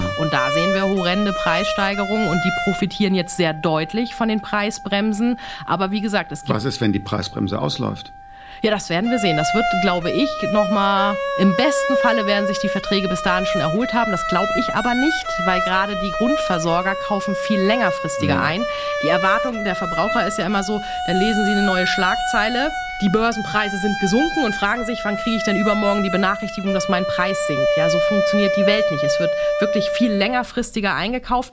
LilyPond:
\new Staff \with { instrumentName = "violin" } { \time 4/4 \tempo 4 = 63 d''4 dis''4 f''4 g''4~ | g''1~ | g''4. f''4 dis''4 cis''8~ | cis''4. dis''4 e''4 fis''8 |
e''8 dis''4 cis''2 d''8~ | d''8 e''4 fis''2~ fis''8~ | fis''8 g''4. e''2 | d''1 | }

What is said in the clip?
Und da sehen wir horrende Preissteigerungen und die profitieren jetzt sehr deutlich von den Preisbremsen. Aber wie gesagt, es gibt Was ist, wenn die Preisbremse ausläuft? ja, das werden wir sehen. Das wird, glaube ich, nochmal, im besten Falle werden sich die Verträge bis dahin schon erholt haben. Das glaube ich aber nicht, weil gerade die Grundversorger kaufen viel längerfristiger ein. Die Erwartung der Verbraucher ist ja immer so, dann lesen sie eine neue Schlagzeile. Die Börsenpreise sind gesunken und fragen sich, wann kriege ich denn übermorgen die Benachrichtigung, dass mein Preis sinkt? Ja, so funktioniert die Welt nicht. Es wird wirklich viel längerfristiger eingekauft.